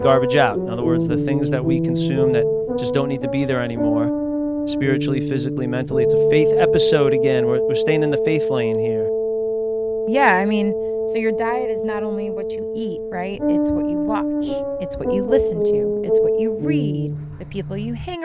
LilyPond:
\new Staff \with { instrumentName = "tuba" } { \time 4/4 \tempo 4 = 112 b4 fis8 e8 d4 e4 | a4 b4 cis'4 d'4~ | d'4 d2 a4~ | a1~ |
a1~ | a1~ | a4 d'2 cis'4 | b8 a8 gis4 a4 d4 | }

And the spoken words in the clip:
garbage out. In other words, the things that we consume that just don't need to be there anymore, spiritually, physically, mentally. It's a faith episode again. We're, we're staying in the faith lane here. Yeah, I mean, so your diet is not only what you eat, right? It's what you watch, it's what you listen to, it's what you read, the people you hang